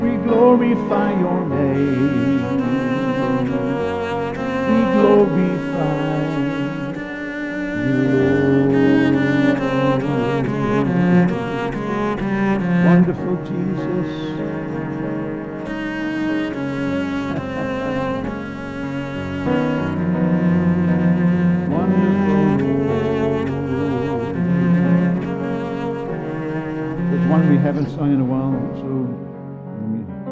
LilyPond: \new Staff \with { instrumentName = "cello" } { \time 4/4 \tempo 4 = 69 gis2 cis'4 c'4 | ais4 c'4 cis'2 | d'2 dis'8 d'8 c'8 ais8 | gis8 f8 ais8 gis8 g8 f8 dis4~ |
dis2 dis'4 cis'4 | c'4 cis'2 f4~ | f4 g4 a4 ais4 | f4 ais4 dis4 f4 | }